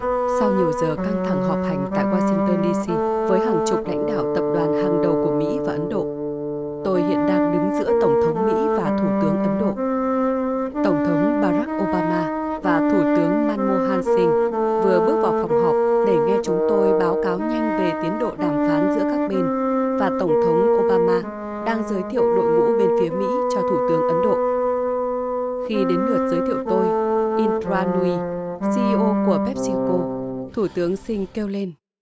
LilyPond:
\new Staff \with { instrumentName = "bassoon" } { \time 4/4 \tempo 4 = 63 b4 fis4 g4 a4 | d2.~ d16 d'8.~ | d'16 ais8 a8 g4 c'4 d'8.~ | d'16 dis'4 d'4 c'8 ais8 a8.~ |
a16 ais4 dis4 dis'4 d'8.~ | d'16 c'4 ais4 gis4 ais8.~ | ais16 b2~ b8. c'4 | a4 f4 g4 c4 | }